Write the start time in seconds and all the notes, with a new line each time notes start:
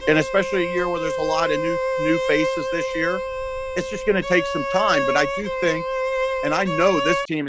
0.00 C5
4.21 C#5
5.44 C5
6.65 C#5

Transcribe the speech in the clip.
and especially a year where there's a lot of new, new faces this year, it's just going to take some time. But I do think, and I know this team